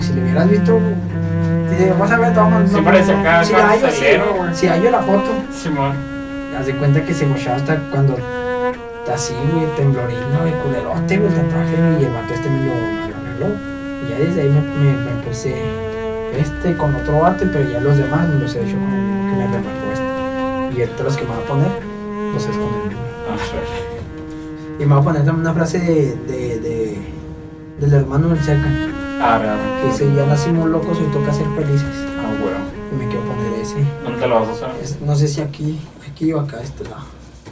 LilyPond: \new Staff \with { instrumentName = "cello" } { \time 4/4 \tempo 4 = 55 f4 e4 f8 g8 gis8 ais8 | c'4 cis'2~ cis'8 b8 | ais4 b4 e4 e'4 | cis'2 a4 d'4~ |
d'4 g4 c'4 ais4 | gis4 ais4 dis2~ | dis2 dis'8 cis'8 c'8 ais8 | gis4 cis'4 gis4 ais4 | }